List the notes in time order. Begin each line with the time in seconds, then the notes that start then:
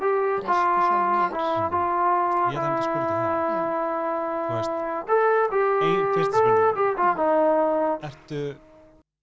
0.00 G4
0.47 F4
1.31 E4
1.71 F4
2.54 E4
5.08 A4
5.51 G4
6.32 A4
6.75 G4
6.97 F4
7.16 D#4